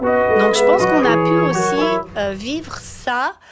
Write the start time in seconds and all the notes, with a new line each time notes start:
0.00 B3 F#4 B4 D#5
0.28 A3
0.52 G#3 B3 E5
0.78 F#3 F#4 D#5
1.00 E3 G#4 C#5
1.53 F#3 F#4 A#4
1.80 E4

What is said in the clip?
Donc je pense qu'on a pu aussi euh, vivre ça.